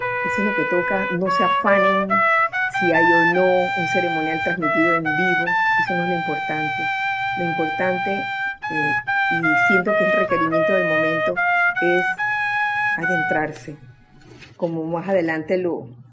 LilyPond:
\new Staff \with { instrumentName = "trumpet" } { \time 4/4 \tempo 4 = 143 b'2. cis''4 | d''4 e''4 fis''8 g''8 a''4 | g''2. e''4 | fis''4 a''4 g''2~ |
g''1~ | g''8 gis''4 g''4 f''4 dis''8~ | dis''8 cis''8 dis''2 f''4 | fis''4 gis''2 fis''4 | }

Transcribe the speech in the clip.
Eso es lo que toca. No se afanen si hay o no un ceremonial transmitido en vivo. Eso no es lo importante. Lo importante, eh, y siento que el requerimiento del momento, es adentrarse. Como más adelante lo,